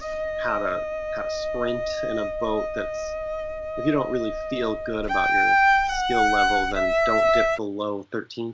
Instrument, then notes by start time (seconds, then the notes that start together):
violin
0.00 D#5
5.08 G5
5.88 F#5
6.75 E5